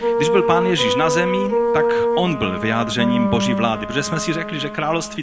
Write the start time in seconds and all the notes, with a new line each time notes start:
0.00 A#3
0.75 B3
1.49 A#3
2.23 G#3
2.96 G3
3.72 G#3